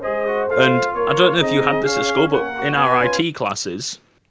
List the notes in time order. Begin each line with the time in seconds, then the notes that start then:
0.00 G#3 G#4 C5 D#5
0.27 F#4
0.47 A3 F4 F5
0.94 A#3 A#4 C#5
1.38 C4 D#4 G#4 D#5
1.84 C#4 F5
2.30 A#3 A#4 F#5
2.57 F#4
2.74 B3 B4 G#5
2.99 C#4 F4